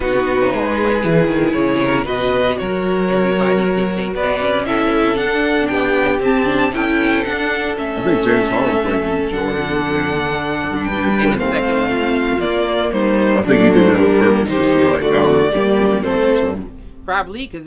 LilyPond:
<<
  \new Staff \with { instrumentName = "violin" } { \time 4/4 \tempo 4 = 116 b'2. cis''4 | dis''4 cis''2. | d''4 e''4 fis''4 g''4 | a''4 g''4 fis''4 e''4~ |
e''2 fis''2~ | fis''4 g''4 f''2 | d''4 c''4 d''8 c''8 ais'4 | c''4 d''2 c''4 | }
  \new Staff \with { instrumentName = "violin" } { \time 4/4 fis'4 gis'2~ gis'8 ais'8 | b'4 ais'2. | b'4 a'2 g'4~ | g'4 a'2.~ |
a'1~ | a'4 b'4 c''4 f'4~ | f'4 dis'4 d'2 | g'4 fis'4 g'4 a'4 | }
  \new Staff \with { instrumentName = "viola" } { \time 4/4 dis'2 e'2 | fis'1~ | fis'4 e'4 d'2 | c'8 d'8 e'4 d'4 cis'4~ |
cis'2 d'2~ | d'2 c'2 | ais2 a4 g8 ais8 | dis'4 a4 ais4 c'4 | }
  \new Staff \with { instrumentName = "cello" } { \time 4/4 b4 gis4 e8 dis8 cis4 | b,4 fis2. | b8 cis'4. d'4 b4 | c'4 cis'4 d'4 a4~ |
a2 d2~ | d4 g4 a2 | ais4 g4 fis4 g4 | dis4 d4 g4 a4 | }
>>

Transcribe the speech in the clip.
just balled like it was just very even. Everybody did their thing, had at least you know seventeen out there I think James Harden played the majority of the game though. I think he did play in the a- second one. minutes. I think he did that on purpose just to like, I don't know, keep his wind up or something. Probably because